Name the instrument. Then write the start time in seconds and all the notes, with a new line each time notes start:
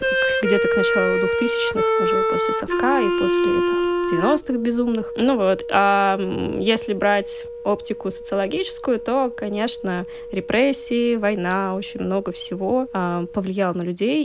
clarinet
0.01 C5
0.43 A#4
1.74 A4
2.68 F4
4.39 A#4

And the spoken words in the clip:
где-то к началу 2000-х, уже и после совка, и после там, 90-х безумных. Ну вот, а если брать оптику социологическую, то, конечно, репрессии, война, очень много всего а, повлиял на людей,